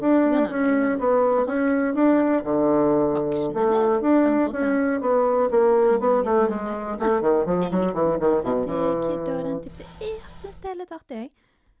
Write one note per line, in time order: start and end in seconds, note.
0.00 0.49 D4
0.49 0.98 C#4
0.98 1.46 B3
1.46 1.94 C#4
1.94 2.43 D4
2.43 3.53 D3
3.53 4.01 A3
4.01 4.50 D4
4.52 5.00 C#4
5.00 5.49 B3
5.50 5.99 A#3
5.99 6.24 B3
6.24 6.48 A3
6.48 6.97 G#3
6.99 7.21 A3
7.21 7.45 D#3
7.45 7.69 F3
7.71 7.93 F#3
7.93 8.17 E3
8.19 8.42 D#3
8.42 8.66 B2
8.66 9.64 E3